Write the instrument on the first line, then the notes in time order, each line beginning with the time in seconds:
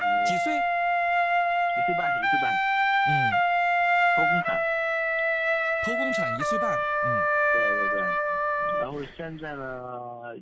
trumpet
0.00 F5
2.22 G5
3.31 F5
4.44 E5
6.39 D5